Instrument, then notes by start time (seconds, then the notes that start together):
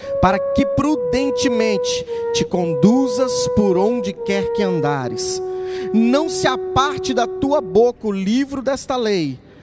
horn
0.00 C#5
0.84 B4
2.06 A#4
2.50 B4
4.16 A#4
5.00 F#4